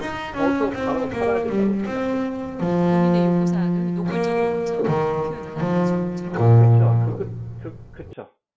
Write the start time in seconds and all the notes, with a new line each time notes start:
0.00 D#4
0.34 C#4
0.73 C4
1.12 A#3
1.49 G3
1.85 C4
2.59 F3
4.11 A#3
4.87 D#3
5.60 F3
6.37 A#2